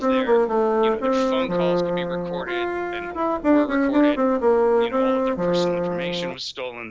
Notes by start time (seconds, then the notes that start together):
0.00 C4
0.25 A#3
0.47 A3
1.00 C4
1.47 F3
2.45 F4
3.14 E4
3.43 D4
3.67 C#4
3.91 D4
4.15 C4
4.40 A#3
4.90 C4
5.36 F3